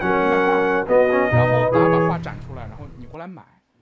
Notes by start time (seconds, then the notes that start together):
0.00 F#3 C#4 A#4 F#5
0.87 B3 F#4 D#5
1.11 C#4
1.30 B2 D#4 B4
1.71 E3 G#4 C#5